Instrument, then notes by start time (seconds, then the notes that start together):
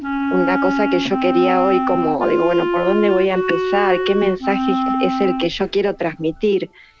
clarinet
0.00 C#4
1.08 C4
2.18 F4
3.28 F#4
4.39 C4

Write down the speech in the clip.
una cosa que yo quería hoy como digo, bueno, ¿por dónde voy a empezar? ¿Qué mensaje es el que yo quiero transmitir?